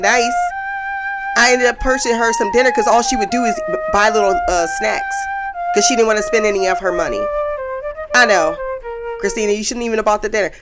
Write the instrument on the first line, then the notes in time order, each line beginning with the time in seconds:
flute
0.00 F5
0.49 G5
1.77 G#5
2.03 A#5
2.52 G#5
3.03 G5
3.29 F5
3.54 D#5
4.04 F5
4.55 G5
5.53 F5
6.04 D#5
6.56 F5
6.82 D#5
7.06 D5
7.56 C5
7.81 D5
7.94 D#5
8.09 D5
8.56 C5
8.82 A#4